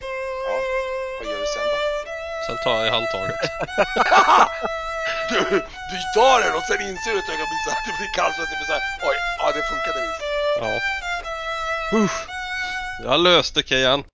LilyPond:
\new Staff \with { instrumentName = "violin" } { \time 4/4 \tempo 4 = 147 c''2. d''4~ | d''4 e''2.~ | e''4 fis''2 e''4~ | e''2 fis''2~ |
fis''4 a''2. | g''2 f''4 e''4~ | e''4 d''4 g''4 f''8 e''8~ | e''2 fis''2 | }